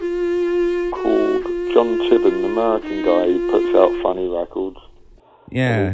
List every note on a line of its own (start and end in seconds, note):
0.00 0.92 F4
0.95 1.42 F#4
1.42 2.81 F4
2.83 3.26 D#4
3.26 4.18 F4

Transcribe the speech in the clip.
called John an American guy who puts out funny records. Yeah.